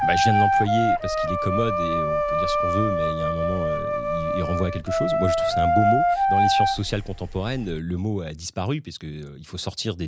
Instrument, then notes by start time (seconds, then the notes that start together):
flute
0.00 G5
0.65 F5
0.99 D#5
1.27 D5
4.86 E5
5.50 F5
6.15 G5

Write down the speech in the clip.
Bah, Je viens de l'employer parce qu'il est commode et on peut dire ce qu'on veut, mais il y a un moment, euh, il, renvoie à quelque chose. Moi, je trouve c'est un beau mot. Dans les sciences sociales contemporaines, le mot a disparu puisque euh, il faut sortir des